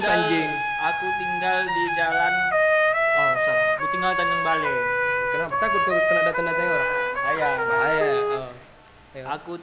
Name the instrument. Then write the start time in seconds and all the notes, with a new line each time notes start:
trumpet
0.00 G#5
1.67 A#5
1.87 G#5
2.10 F#5
2.51 D#5
2.93 E5
3.35 D#5
3.78 C#5
4.63 B4
5.50 C#5
5.89 D#5
6.33 B4
7.15 C#5
7.40 B4
7.57 A#4
8.00 G#4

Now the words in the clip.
tinggal, anjing. Aku tinggal di jalan Oh, salah. Aku tinggal Tanjung Balai. Kenapa takut kau kena datang-datangnya orang? Bahaya. Bahaya. Oh. Ayo. Aku